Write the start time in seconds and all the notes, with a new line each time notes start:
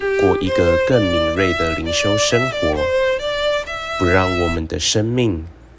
0.00 G4
0.46 C5
0.91 D5
1.36 E5
1.85 D5
2.30 E5
2.51 D5
2.75 C5
3.19 D5
3.66 E5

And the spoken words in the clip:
过一个更敏锐的灵修生活，不让我们的生命